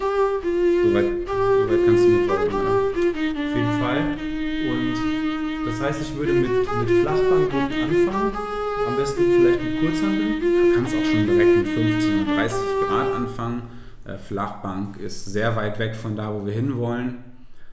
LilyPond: \new Staff \with { instrumentName = "viola" } { \time 4/4 \tempo 4 = 144 g'4 f'2 g'4 | f'4. g'16 gis'16 g'4 f'8 dis'8 | d'2 dis'2~ | dis'2. f'8 fis'8 |
gis'8 f'8 fis'4 cis'8 dis'8 f'8 g'8 | gis'2 f'4 dis'4~ | dis'4 f'4 dis'4 f'4 | dis'4. d'8 g'2 | }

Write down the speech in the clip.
Soweit, soweit kannst du mir folgen, oder? Auf jeden Fall. Und das heißt, ich würde mit, mit Flachbankdrücken anfangen. Am besten vielleicht mit Kurzhanteln. Du kannst auch schon direkt mit 15 oder 30 Grad anfangen äh, Flachbank ist sehr weit weg von da, wo wir hinwollen.